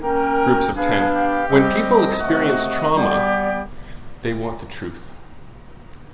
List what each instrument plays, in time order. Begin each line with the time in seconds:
0.00 bassoon A#3, clarinet C#4, oboe A#4, flute G5
0.73 bassoon B3, clarinet D4, oboe G#4, flute F5
1.13 oboe G4
1.47 clarinet G3, bassoon C4, flute D#5
2.17 bassoon C3, clarinet A3, oboe F#4
2.93 bassoon G3, clarinet B3, oboe G4, flute D5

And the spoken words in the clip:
groups of 10? When people experience trauma, they want the truth.